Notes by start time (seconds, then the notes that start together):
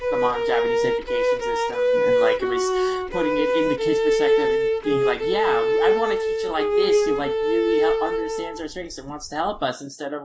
0.00 B4
0.33 A#4
1.06 B4
1.39 A#4
1.72 B4
2.39 F#4
3.11 B4
3.77 A4
4.83 G#4
5.18 A4
6.55 G#4
7.22 A4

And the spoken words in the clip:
the modern Japanese education system and like it was putting it in the kid's perspective and being like, yeah, I want a teacher like this who like really help, understands our strengths and wants to help us instead of